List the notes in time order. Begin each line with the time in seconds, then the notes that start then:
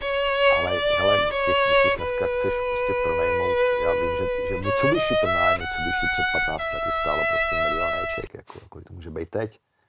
0.01 C#5
0.67 D5
1.30 C#5
1.98 B4
4.63 C#5
4.94 D#5
5.25 E5
5.60 F#5
6.58 E5